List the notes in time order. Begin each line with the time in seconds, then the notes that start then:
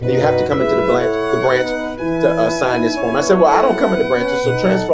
0.00 B2 D#4 F#4 B4
0.48 G#3 E4 B4 E5
0.98 A3 C#5 F#5
1.48 B3 D#4 B4
1.97 E3 E4 G#5
2.46 E4
2.69 D#4
2.94 C#4 C#5
3.19 B3
3.45 A3 F#5
3.69 F#3 A4
3.94 B3 B4
4.15 C#4
4.43 B2 D#4
4.67 A4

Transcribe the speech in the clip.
and you have to come into the branch, the branch, to uh, sign this form." I said, "Well, I don't come into branches, so transfer